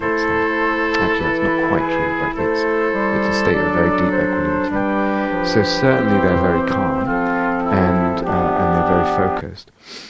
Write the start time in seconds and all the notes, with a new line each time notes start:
0.00 A3 E4 A4 C5
1.17 E3 B4
1.78 G#4
2.34 A3 A4 C5
2.92 G3
3.52 F#3 D4 D5
4.11 C5
4.69 G3 G4 B4
5.29 F3
5.88 E3 C4 C5
7.05 F3 F4 A4
7.63 E4
8.22 B3 D4 G4